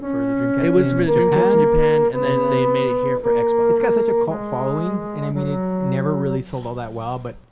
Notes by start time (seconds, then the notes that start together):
0.00 C#4
1.06 A#3
2.12 B3
3.22 A#3
4.28 G#3
5.33 F#3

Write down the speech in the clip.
for the Dreamcast. it was for the Dreamcast in Japan. Japan, and then, and they made it here for Xbox. It's got such a cult following, and I mean, it never really sold all that well. But